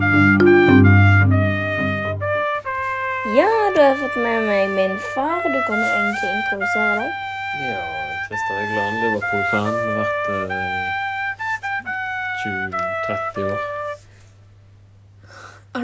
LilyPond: \new Staff \with { instrumentName = "trumpet" } { \time 4/4 \tempo 4 = 137 f''4 g''4 f''4 dis''4~ | dis''4 d''4 c''2 | d''1 | e''4 f''4 g''4 f''4 |
g''2. a''4~ | a''4 f''4 d''2 | g''2 a''8 g''8 fis''4~ | fis''4 e''4. d''4. | }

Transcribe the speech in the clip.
Ja, da har jeg fått med meg min far. Du kan jo egentlig introdusere deg. Ja, Christer glad Liverpool-fan. Vært uh, i 20-30 år. Har